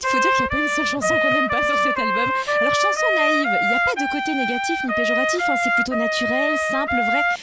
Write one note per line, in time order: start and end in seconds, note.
0.02 0.49 C5
0.49 0.98 D5
1.01 1.49 D#5
1.49 1.95 D5
1.95 2.45 C5
2.47 2.96 D5
2.96 3.44 D#5
3.44 3.93 F5
3.95 4.88 G5
4.88 5.37 D#5
5.38 5.87 F5
5.90 6.87 D#5
6.87 7.36 F5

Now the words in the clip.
il faut dire qu'il n'y a pas une seule chanson qu'on n'aime pas sur cet album. Alors, chanson naïve, il n'y a pas de côté négatif ni péjoratif. hein. C'est plutôt naturel, simple, vrai.